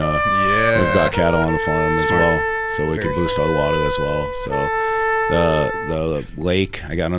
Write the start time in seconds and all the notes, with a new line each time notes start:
0.00 D5
0.73 C5
1.12 A#4
1.46 A4
3.02 B4
4.50 A4